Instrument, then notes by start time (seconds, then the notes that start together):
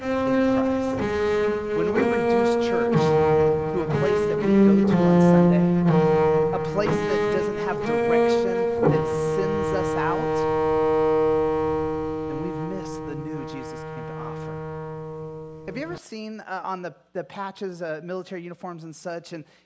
double bass
0.00 C4
0.99 G#3
2.00 A#3
2.94 D#3
3.93 G#3
4.41 G3
4.91 F3
5.88 D#3
6.89 G#3
7.85 A#3
8.86 D#3